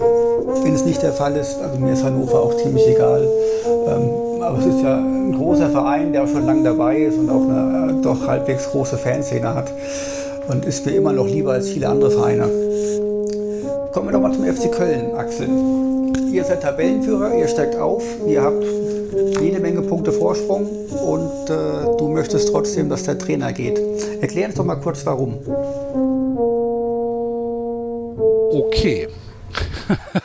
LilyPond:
\new Staff \with { instrumentName = "tuba" } { \time 4/4 \tempo 4 = 66 ais8 c'8 cis'4 c'8 ais8 a4 | ais4 c'4 d'4 dis'4 | c'4 cis'2. | g4 gis2 cis'8 c'8 |
ais4 c'4 cis'8 c'8 ais4 | gis4 g4 gis4 cis'4 | ais8 gis8 fis4 gis4 cis4 | cis'8 c'8 ais2 a4 | }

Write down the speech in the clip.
Wenn es nicht der Fall ist, also mir ist Hannover auch ziemlich egal. Ähm, aber es ist ja ein großer Verein, der auch schon lange dabei ist und auch eine äh, doch halbwegs große Fanszene hat. Und ist mir immer noch lieber als viele andere Vereine. Kommen wir doch mal zum FC Köln, Axel ihr seid Tabellenführer, ihr steigt auf, ihr habt jede Menge Punkte Vorsprung und äh, du möchtest trotzdem, dass der Trainer geht. Erklär uns doch mal kurz, warum. Okay.